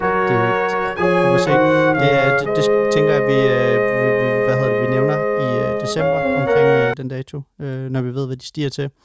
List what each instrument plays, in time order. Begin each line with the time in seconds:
0.00 tuba F#3, trombone F#4, horn A#4, trumpet C#5
0.96 tuba F3, trombone G#4, horn C#5, trumpet G#5
1.45 tuba D#3, trombone F#4, horn C5, trumpet F#5
1.93 tuba C#3, trombone G#4, horn C#5, trumpet F5
2.42 tuba G#3, horn C5, trumpet D#5
5.95 tuba C#4, horn C#5, trumpet F5
6.22 tuba C4
6.46 tuba A#3, trombone A#4, trumpet F#5